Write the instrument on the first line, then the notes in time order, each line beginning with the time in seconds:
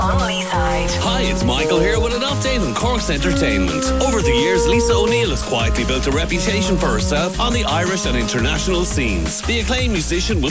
bassoon
0.00 F#3
0.51 F3
1.04 F#3
1.55 D#3
2.11 G#3
3.15 C#4
3.68 C4
4.20 A#3
5.26 G#3
6.31 F#3
7.35 G#3